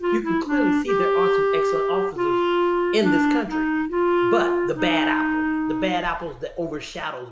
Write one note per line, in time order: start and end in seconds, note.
0.00 0.21 F4
0.22 0.43 E4
0.44 0.85 D4
0.85 2.13 G4
2.15 3.00 F4
3.00 3.43 D4
3.47 3.89 D#4
3.89 4.73 F4
4.73 6.02 D#4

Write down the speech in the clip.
You can clearly see there are some excellent officers in this country, but the bad apples, the bad apples that overshadows